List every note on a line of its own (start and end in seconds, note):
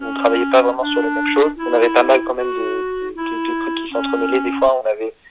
0.00 0.78 C#4
0.79 1.55 D4
1.55 2.33 E4
2.35 3.13 F#4
3.13 3.89 E4
3.89 4.67 C#4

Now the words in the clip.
On travaillait pas vraiment sur les mêmes choses. On avait pas mal quand même de, de, de- de trucs qui s'entremêlaient. Des fois, on avait